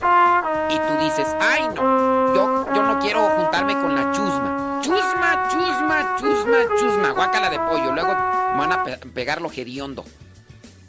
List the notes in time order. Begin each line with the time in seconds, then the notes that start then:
0.02 F4
0.43 D#4
1.77 C4
2.67 C#4
3.12 D#4
3.55 C#4
4.90 F#4
6.22 G#4
6.45 A#4
6.69 G#4
7.15 F#4
7.54 E4
8.01 F#4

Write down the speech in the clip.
Y tú dices, ay no, yo, yo no quiero juntarme con la chusma. Chusma, chusma, chusma, chusma, guácala de pollo. Luego van a pegar lo hediondo.